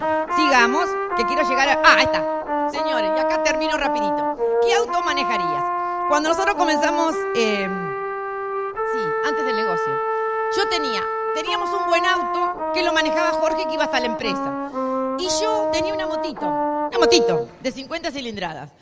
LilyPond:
\new Staff \with { instrumentName = "trombone" } { \time 4/4 \tempo 4 = 110 dis'8 f'8 g'4 f'4 dis'4~ | dis'8 d'8 dis'2 d'4 | ais4 f'2~ f'8 e'8 | d'4 g'2. |
a'1~ | a'4 f'2 dis'4~ | dis'2 cis'4 c'4 | dis'2 d'4 ais4 | }